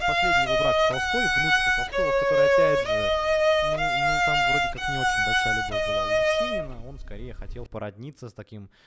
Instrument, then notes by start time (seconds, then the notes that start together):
violin
0.00 F5
0.46 D#5
0.93 F#5
1.92 C#5
2.85 D#5
3.77 F5
4.77 F#5
5.71 D#5